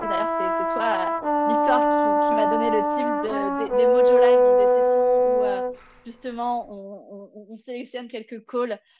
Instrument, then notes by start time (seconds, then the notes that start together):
trombone
0.00 E4
1.22 D4
3.29 C#4
3.68 B3